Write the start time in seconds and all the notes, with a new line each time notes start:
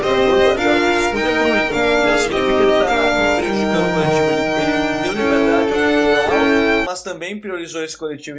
0.00 C4 G4 C5 D#5
0.55 D4 F4 A#4 F5
1.13 D#4 G5
1.69 A#3 D4 F5
2.03 G#4
2.30 C4 D#4 G4 D#5
2.87 A#3 D4 A#4 F5
3.16 G#3
3.41 G3 D#4 G5
3.72 F3
4.02 D#3
4.57 D4
5.14 C#4 E4 A4
5.69 D4 F#5
6.29 C#4 E4 G5